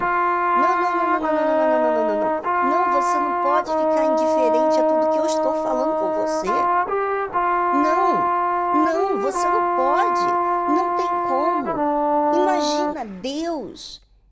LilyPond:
\new Staff \with { instrumentName = "trombone" } { \time 4/4 \tempo 4 = 148 f'2. dis'4~ | dis'2 f'2~ | f'4 dis'2.~ | dis'1 |
f'4 g'4 f'2~ | f'2 g'4 f'4~ | f'1~ | f'8. e'16 d'2. | }